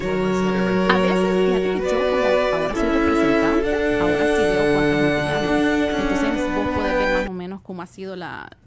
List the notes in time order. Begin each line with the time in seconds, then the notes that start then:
0.00 F#3 F#4 A#4 C#5
1.79 B3 B4 D5
2.71 C#4 E4 A4 E5
3.63 D4 F#5
4.53 D3
5.45 D4
5.91 C#4
6.34 B3 B4
6.82 G5